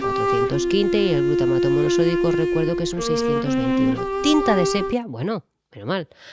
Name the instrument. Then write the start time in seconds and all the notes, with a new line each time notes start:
viola
0.00 G4
0.51 F4
2.97 A#3
3.44 C4
3.96 G4